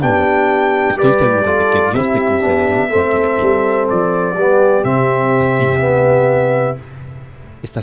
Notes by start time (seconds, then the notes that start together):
0.00 B3 D4 G4 G5
0.95 G3 G4 B4 D5
1.44 F4 A4
1.93 C4 E4 G4 E5
2.40 B3 D4
2.89 A3 C4 A4
3.41 G3
3.89 F3 D5
4.34 G3 B3 G4
4.83 C3 C4 E5
5.79 B3